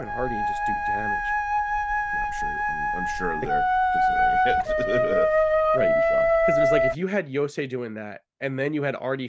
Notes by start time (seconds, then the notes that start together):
0.00 G#5
3.47 F#5
4.65 D#5
5.77 E5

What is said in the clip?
and Hardy just do damage. Yeah, I'm sure. I'm, I'm sure they're considering it. Right. I'd be shocked. because it was like if you had Yosei doing that and then you had Artie